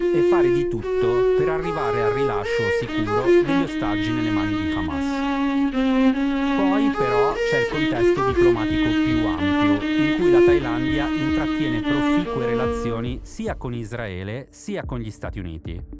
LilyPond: \new Staff \with { instrumentName = "viola" } { \time 4/4 \tempo 4 = 147 f'2 fis'2 | gis'2 ais'4 dis'8 gis'8 | f'8 cis'8 dis'2. | cis'2 c'4 cis'4~ |
cis'4 gis'4 ais'4 dis'8 f'8 | g'8 f'8 dis'2 d'4 | dis'4 f'4 dis'2~ | dis'4 d'4 ais2 | }